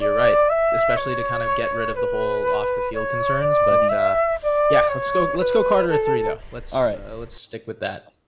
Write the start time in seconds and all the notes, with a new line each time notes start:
0.00 D5
0.49 E5
0.95 C#5
1.94 B4
2.93 C#5
3.40 D5
3.89 E5
4.42 D5
4.88 C#5
5.39 B4
5.89 A4